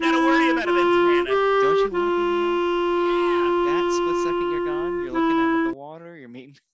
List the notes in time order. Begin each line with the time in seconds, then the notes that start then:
0.00 E4
0.63 F4
1.26 G4
1.91 F4
5.10 E4